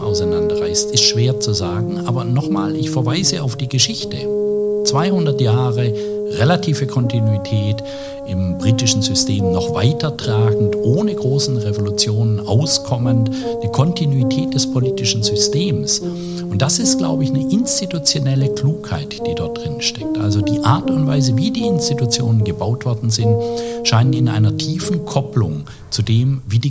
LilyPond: \new Staff \with { instrumentName = "tuba" } { \time 4/4 \tempo 4 = 75 gis2 f4 dis4 | cis4 gis2.~ | gis8. cis'2 c'4 ais16~ | ais8. gis2. cis'16~ |
cis'16 c'8 ais4 c'8. g8 gis4 | f4 c'4 cis'4 gis4 | ais4 dis'8 d'8 c'4 ais4 | gis4 ais4 dis4 gis4 | }